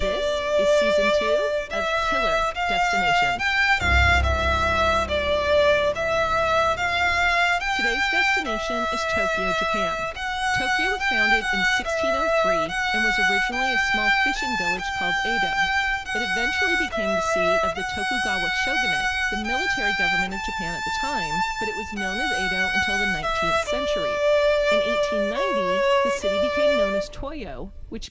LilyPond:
\new Staff \with { instrumentName = "violin" } { \time 4/4 \tempo 4 = 71 d''2 e''4 f''4 | g''8 f''8 e''4 d''4 e''4 | f''4 g''4 e''2 | fis''4 g''8 fis''8 e''4 fis''4 |
g''4 a''8 g''4. fis''4 | e''4 fis''2 g''4 | a''2 fis''4. e''8 | d''2 cis''4 d''4 | }